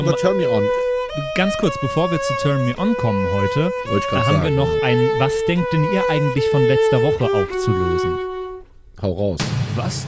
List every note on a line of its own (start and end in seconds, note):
0.00 1.09 B4
1.09 1.64 D#5
1.64 2.76 C#5
2.76 3.85 B4
3.85 4.41 C#5
4.43 5.54 A4
5.55 6.36 B4
6.36 7.19 A4
7.20 7.48 G4
7.50 8.61 F#4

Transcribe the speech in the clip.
über Turn Me On. Ganz kurz, bevor wir zu Turn Me On kommen heute, da haben wir sagen, noch genau. ein Was denkt denn ihr eigentlich von letzter Woche aufzulösen? Hau raus. Was